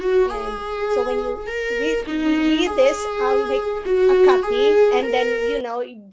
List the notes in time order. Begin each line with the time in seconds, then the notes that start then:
0.00 F#4
0.29 G#4
1.46 A#4
2.06 D#4
2.66 G#4
3.85 F#4
4.43 G#4
5.02 A#4